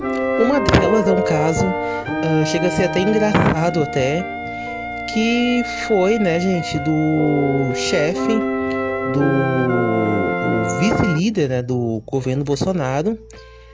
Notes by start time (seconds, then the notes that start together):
0.00 C4 G4 C5 E5
0.52 D#4 G4 C5
0.78 A#3
1.02 A3 C5 F5
1.54 A#3 D4 A#4
2.04 D#3 D#4 G5
3.54 A#3 D4 F5
7.11 B3 G4
8.13 C4 E5
9.18 E3 G5
9.66 F3 A4 F5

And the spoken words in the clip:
Uma delas é um caso, uh, chega a ser até engraçado até, que foi, né, gente, do chefe do vice-líder né, do governo Bolsonaro,